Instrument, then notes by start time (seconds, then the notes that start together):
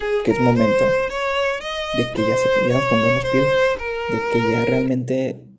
violin
0.00 G#4
0.29 A#4
0.55 C5
1.09 C#5
1.60 D#5
2.16 C5
2.70 C#5
3.22 C5
3.78 A#4